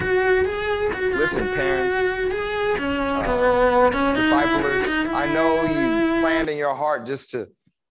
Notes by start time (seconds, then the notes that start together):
0.00 F#4
0.45 G#4
0.92 F#4
1.12 F4
1.40 F#4
2.31 G#4
2.78 C#4
3.24 B3
3.92 C#4
4.15 D#4
4.38 E4
4.62 F#4
4.87 D#4
5.05 E4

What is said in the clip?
Listen, parents, um, disciplers, I know you planned in your heart just to